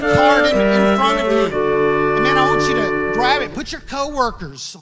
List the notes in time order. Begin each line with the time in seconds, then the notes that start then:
0.00 D4 A4 D5 F5
0.50 G3 A#4 E5
0.99 A3 A4 C#5
1.26 G4
1.50 D3 F#4 A4 D5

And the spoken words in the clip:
card in, in front of you. And man, I want you to grab it. Put your coworkers